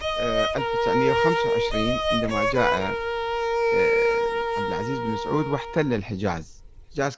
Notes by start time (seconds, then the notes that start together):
0.00 D#5
0.56 A#4
1.70 D#5
2.30 C#5
2.54 B4
2.79 A#4